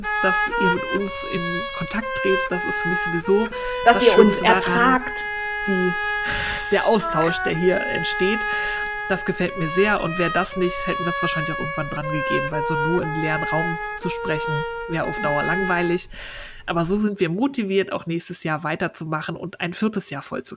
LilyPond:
\new Staff \with { instrumentName = "oboe" } { \time 4/4 \tempo 4 = 120 gis'4 ais'8 c''8 cis''2 | c''4 gis'4. ais'8 b'4~ | b'4 ais'4 gis'2~ | gis'2 e'8 fis'8 gis'4~ |
gis'2. cis''4 | dis''4 cis''2. | c''4 ais'4 gis'2 | ais'2 gis'2 | }